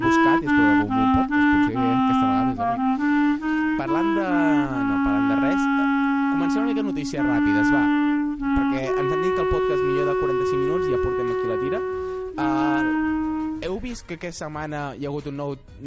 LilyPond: \new Staff \with { instrumentName = "clarinet" } { \time 4/4 \tempo 4 = 141 e'4 d'4 c'4 d'4 | c'2 ais8 c'8 d'4 | dis'4 e'4 d'4 cis'4~ | cis'1~ |
cis'8. d'2. cis'16~ | cis'8. fis'2.~ fis'16~ | fis'1~ | fis'4 dis'2. | }